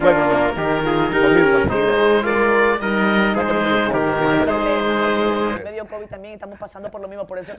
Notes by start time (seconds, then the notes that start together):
0.00 A#3 D4 F4 A#4
0.55 D#3 D#4 G4
0.84 F4 G#4
1.11 D#4 G4 A#4
1.40 C#4
1.69 G#3 D#4 G#4 C5
2.22 F4 A#4 D5
2.80 G3 D#4 A#4 D#5
3.34 G#3 G#4 C5
3.92 D#3 G4 A#4
4.47 G#3 G#4 C5